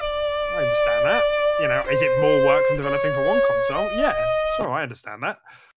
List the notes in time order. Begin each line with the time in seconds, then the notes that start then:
0.00 D5
1.85 C5
2.83 C#5
3.74 D#5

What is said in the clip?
I understand that. You know, is it more work than developing for one console? Yeah, sure, I understand that.